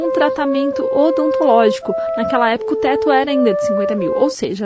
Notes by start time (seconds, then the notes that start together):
0.00 C5
0.35 C#5
0.72 C5
1.81 E5
2.56 A4
3.27 D5
3.97 C5